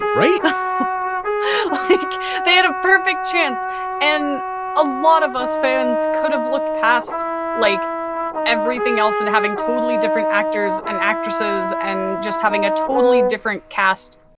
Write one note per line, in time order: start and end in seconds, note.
0.00 0.40 G#4
0.41 1.24 F#4
1.24 1.66 G#4
1.68 5.38 F#4
5.38 7.05 D#4
7.10 8.34 E4
8.34 8.76 D#4
8.76 9.57 G#4
9.57 10.82 D#4
10.84 12.48 E4
12.48 12.90 D#4
12.92 13.34 B3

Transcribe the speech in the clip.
Right? like they had a perfect chance and a lot of us fans could have looked past like everything else and having totally different actors and actresses and just having a totally different cast